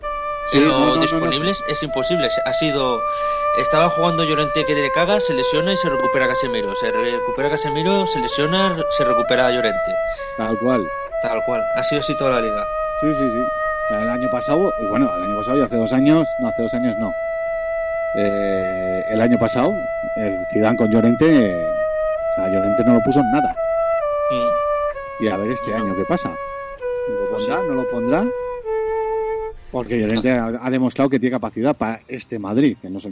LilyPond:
\new Staff \with { instrumentName = "flute" } { \time 4/4 \tempo 4 = 65 d''2 e''4 d''4~ | d''4 c''8 b'8 c''4 b'4 | a'4 cis''8 d''8 e''4 cis''4 | e''4 dis''2.~ |
dis''4 e''2.~ | e''2. dis''4 | e''4 fis''8 e''8 d''4 cis''4~ | cis''4 b'2 a'4 | }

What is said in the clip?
Sí, pero no, no, no, no, disponibles, es imposible. Ha sido. Estaba jugando Llorente que le caga, se lesiona y se recupera Casemiro. Se recupera Casemiro, se lesiona, se recupera Llorente. Tal cual. Tal cual. Ha sido así toda la liga. Sí, sí, sí. El año pasado, bueno, el año pasado y hace dos años, no, hace dos años no. Eh, el año pasado, el Zidane con Llorente, eh, o sea, Llorente no lo puso en nada. Mm. Y a ver este No. año qué pasa. ¿Lo pondrá? ¿No lo pondrá? Porque Llorente ha, ha demostrado que tiene capacidad para este Madrid, que no es el